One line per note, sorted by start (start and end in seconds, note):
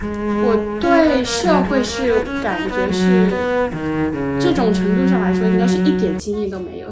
0.01 0.83 G#3
0.83 1.03 C#4
1.05 1.24 B3
1.24 1.44 A#3
1.44 1.64 F#3
1.66 1.87 G#3
1.87 2.08 A#3
2.08 2.26 B3
2.26 2.46 C#4
2.48 2.69 D#4
2.69 2.88 B3
2.88 3.30 F#3
3.30 3.71 B3
3.72 4.13 D#3
4.13 4.54 C#3
4.55 6.20 F#3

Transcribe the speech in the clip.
我对社会是感觉是这种程度上来说，应该是一点经验都没有。